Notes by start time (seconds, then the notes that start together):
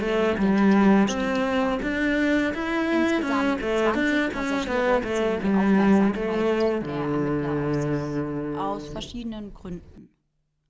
0.00 A3
0.37 G3
1.07 C4
1.82 D4
2.53 E4
3.21 C#4
3.61 A3
3.94 D4
4.33 C#4
4.66 B3
5.03 A3
5.43 G3
6.15 A3
6.81 D3